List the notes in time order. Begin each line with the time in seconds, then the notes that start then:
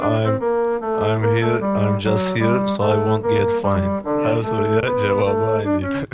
0.00 D4
0.24 C4
0.40 A#3
0.80 A3
1.21 A#3
1.40 A3
1.59 G3
2.04 F#3
2.39 G3
2.79 A3
3.22 A#3
3.62 G3
4.03 D3
4.41 A3
4.85 B3
5.24 A3
5.63 D4
5.81 C#4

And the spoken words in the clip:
I'm I'm here, I'm just here so I won't get fined. Yani- Her soruya cevabı aynıydı.